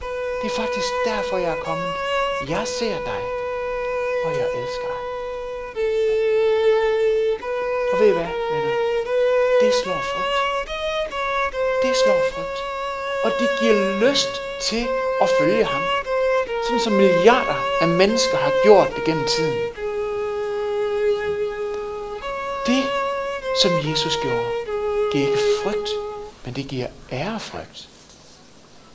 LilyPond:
\new Staff \with { instrumentName = "violin" } { \time 4/4 \tempo 4 = 73 b'2 cis''4 b'4~ | b'2. a'4~ | a'4 b'4 ais'4 b'4 | cis''4 dis''8 cis''8 c''4 cis''4~ |
cis''2 c''4 cis''8 c''8 | ais'8 c''8 cis''4 c''4 ais'4 | gis'2. cis''4~ | cis''8 c''8 ais'4 gis'2 | }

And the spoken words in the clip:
Det er faktisk derfor, jeg er kommet. Jeg ser dig, og jeg elsker dig. Og ved I hvad, venner? Det slår frygt. Det slår frygt. Og det giver lyst til at følge ham. Sådan som milliarder af mennesker har gjort det gennem tiden. Det, som Jesus gjorde, giver ikke frygt, men det giver ærefrygt.